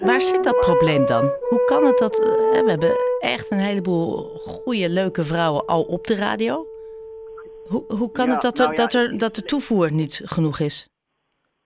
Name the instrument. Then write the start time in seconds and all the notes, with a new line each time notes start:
horn
0.01 F#4
0.48 B4
0.91 C#5
1.41 B4
2.10 A4
2.78 B4
3.24 A4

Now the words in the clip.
Waar zit dat probleem dan? Hoe kan het dat we hebben echt een heleboel goede, leuke vrouwen al op de radio? Hoe, hoe kan het dat, nou dat, er, dat de toevoer niet genoeg is?